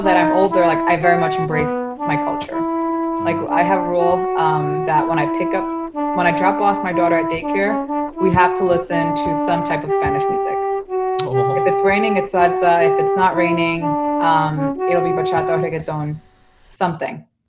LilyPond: \new Staff \with { instrumentName = "saxophone" } { \time 4/4 \tempo 4 = 122 dis'4 e'4 fis'4 b4 | d'4 e'2 d'4 | fis'2 e'2 | d'2 e'4 d'8 cis'8 |
d'8 e'8 fis'4 d'2 | g'2 fis'4 g'4~ | g'4 fis'4 g'4 e'4 | d'4. cis'8 fis'2 | }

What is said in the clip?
that I'm older, like I very much embrace my culture. Like Mhm. I have a rule um, that when I pick up, when I drop off my daughter at daycare, we have to listen to some type of Spanish music. Oh, If it's raining, it's salsa. If it's not raining, um, it'll be bachata reggaeton, something.